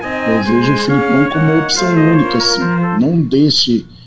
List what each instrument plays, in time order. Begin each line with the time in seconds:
0.00 cello C4, horn D#4, trumpet D#5 G#5
0.45 cello G#3, horn G#4, trumpet C5
0.87 cello C#4, trumpet C#5 F5
1.30 cello A#3, horn C#4, trumpet F#5
1.53 horn D#4
1.75 cello A3, horn F4, trumpet C5 F5
1.96 trumpet D#5
2.14 cello A#3, trumpet C#5
2.39 trumpet A#4
2.58 cello F3, trumpet C5
2.82 trumpet A4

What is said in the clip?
Eu vejo o Filipão como opção única, assim. Não deixe